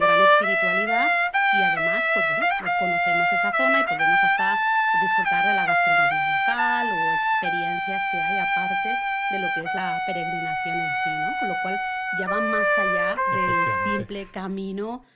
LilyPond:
\new Staff \with { instrumentName = "trumpet" } { \time 4/4 \tempo 4 = 137 d''4 e''4 f''4 g''4 | e''4. f''16 g''16 f''2 | e''8. f''16 g''4 a''2 | g''4 f''4 g''4 a''4~ |
a''4 g''2.~ | g''2 fis''2~ | fis''1 | d''2 c''2 | }